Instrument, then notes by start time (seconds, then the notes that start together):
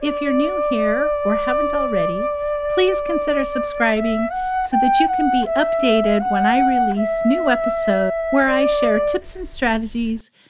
flute
0.00 D5
3.94 E5
4.30 F#5
4.71 G5
5.07 F#5
5.44 E5
6.19 F#5
6.95 E5
8.45 D5